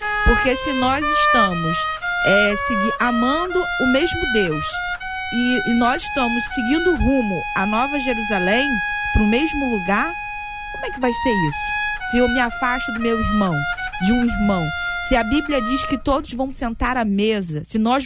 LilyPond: \new Staff \with { instrumentName = "oboe" } { \time 4/4 \tempo 4 = 120 gis'4 c''4 d''4 dis''4 | f''4 cis''4 dis''4 f''4 | fis''4 dis''8 f''8 fis''2 | gis''4 fis''4 gis''2~ |
gis''1~ | gis''2 ais''4 gis''4 | fis''4 f''4 dis''4 f''8 fis''16 gis''16 | fis''8 f''2~ f''8 dis''4 | }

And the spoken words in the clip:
porque se nós estamos é, seguir, amando o mesmo Deus e, e nós estamos seguindo rumo à Nova Jerusalém, para o mesmo lugar, como é que vai ser isso? Se eu me afasto do meu irmão, de um irmão, se a Bíblia diz que todos vão sentar à mesa, se nós